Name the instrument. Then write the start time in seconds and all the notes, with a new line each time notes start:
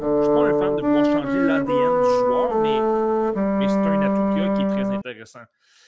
bassoon
0.00 D3
0.80 D4
1.22 C#4
1.65 B3
2.48 A3
3.34 G3